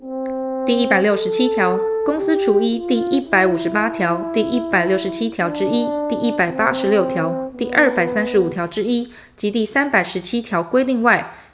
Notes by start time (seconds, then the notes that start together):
0.00 C4
1.09 A4
2.16 G4
2.70 F4
3.24 E4
5.39 D4
6.45 C4
7.52 B3